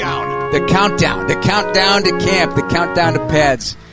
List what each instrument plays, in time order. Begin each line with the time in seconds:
0.00 tuba C#3, trombone F4, horn G#4, trumpet C#5
0.52 tuba F3, trombone C#4
1.03 tuba F#3, horn F#4, trumpet A#4
1.51 trombone D#4, horn G#4, trumpet B4
2.00 tuba F3, trombone C#4, trumpet C#5
2.27 trumpet B4
2.52 tuba F#3, horn F#4, trumpet A#4
3.01 tuba B2, trombone D#4, horn D#4, trumpet G#4
3.28 trumpet F#4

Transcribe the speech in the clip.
Countdown. The countdown. The countdown to camp. The countdown to pads